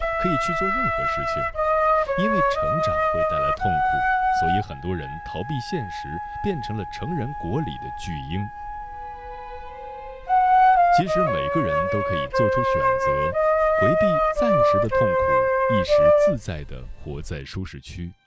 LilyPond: \new Staff \with { instrumentName = "flute" } { \time 4/4 \tempo 4 = 117 e''2. dis''4 | cis''4 dis''2 fis''4~ | fis''4 gis''2.~ | gis''1~ |
gis''1 | fis''4 f''8 dis''8 cis''2 | c''2 dis''2 | d''4 c''2 d''4 | }